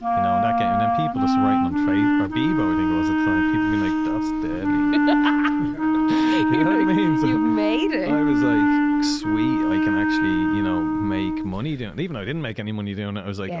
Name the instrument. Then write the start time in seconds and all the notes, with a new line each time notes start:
clarinet
0.00 A#3
1.13 C4
1.69 D4
2.28 D#4
4.59 D4
5.75 D#4
8.05 D4
9.19 D#4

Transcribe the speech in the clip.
You know, and that game, and then people just writing on face or Bebo, I think it was at the time. People being like, "That's deadly." you know what I mean? So You've made it. I was like, "Sweet, I can actually, you know, make money doing." it. Even though I didn't make any money doing it, I was like, Yeah.